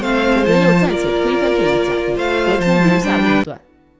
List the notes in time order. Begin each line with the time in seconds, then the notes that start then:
0.00 A3 C4 C5 F5
0.45 F3 F4 A5
0.86 A#3 A#4 D5
2.15 A3 C5 F5
2.58 F3 A5
2.82 E4
3.02 G3 D4 G5
3.24 B4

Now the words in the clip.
主人又暂且推翻这一假定，得出如下论断：